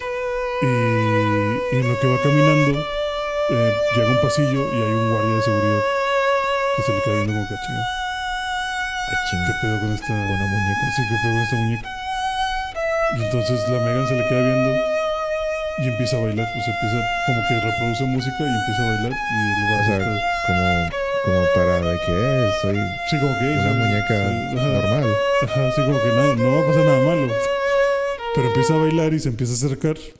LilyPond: \new Staff \with { instrumentName = "violin" } { \time 4/4 \tempo 4 = 66 b'2 cis''4 d''4~ | d''4 cis''2. | fis''2. gis''4~ | gis''4 fis''4 e''8 dis''4.~ |
dis''2 f''2 | fis''4 gis''4 f''4 cis''4 | dis''4 f''2 dis''8 cis''8 | dis''8 cis''8 c''4 cis''4 ais'4 | }